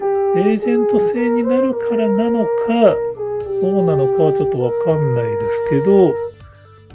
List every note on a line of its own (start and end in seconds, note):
0.00 0.58 G4
0.58 1.15 G#4
1.15 1.43 A#4
1.43 1.72 C5
1.72 3.16 A#4
3.16 3.45 G#4
3.45 4.59 G4
4.59 6.33 A#4